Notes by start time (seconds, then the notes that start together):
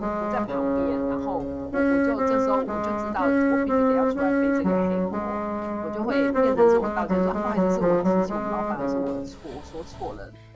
0.00 G#3
0.47 C#3
1.71 C#4
2.16 C4
2.66 G#3
3.18 C#4
3.67 C4
4.14 C#4
4.63 F#3
5.10 G#3
6.08 C#4
6.33 C4
6.56 A#3
6.81 G#3
7.08 F#3
7.32 G#3
7.55 F#3
7.80 F3
8.03 F#3
8.28 G#3
8.77 C#3